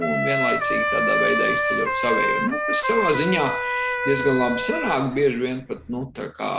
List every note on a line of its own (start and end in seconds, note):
0.00 0.60 E5
0.60 1.85 D5
1.85 2.48 C5
2.50 2.82 D5
2.82 3.13 C5
3.13 5.02 B4